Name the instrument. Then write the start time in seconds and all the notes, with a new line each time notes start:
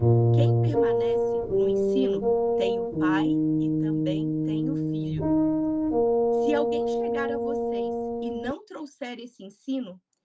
tuba
0.00 A#2
0.73 A#3
1.48 G3
2.21 A#3
2.92 D#3
5.21 D#4
5.91 A#3